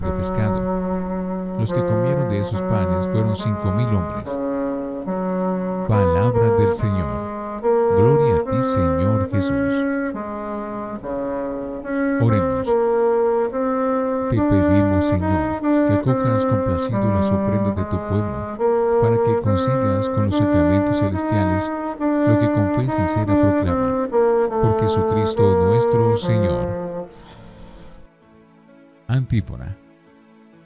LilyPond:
\new Staff \with { instrumentName = "bassoon" } { \time 4/4 \tempo 4 = 71 fis2 f4 fis4 | gis4 cis4 fis4 b8 ais8 | gis4 ais4 c'4 cis'4 | gis4 cis4 cis'8 c'8 ais4 |
c'4 d'4 dis'8 d'8 c'4 | g4 gis4 ais4 c'4 | d'4 dis'4 d'4 dis'8 d'8 | c'8 ais8 a4 ais4 f4 | }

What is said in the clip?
de pescado. Los que comieron de esos panes fueron cinco mil hombres. Palabra del Señor. Gloria a ti, Señor Jesús. Oremos. Te pedimos, Señor, que acojas complacido las ofrendas de tu pueblo, para que consigas con los sacramentos celestiales lo que con fe sincera proclama por Jesucristo nuestro Señor. Antífona.